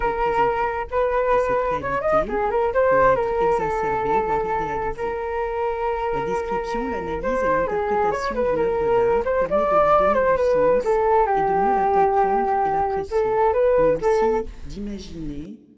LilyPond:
\new Staff \with { instrumentName = "flute" } { \time 4/4 \tempo 4 = 133 ais'2 b'2 | cis''8 dis''8 gis'8 ais'8 c''4 ais'4 | a'2. ais'4~ | ais'1 |
c''4 gis'4 cis''8 b'8 ais'4~ | ais'8 c''8 d''4. c''8 b'4 | a'4 g'2.~ | g'4 a'4 b'4 a'4 | }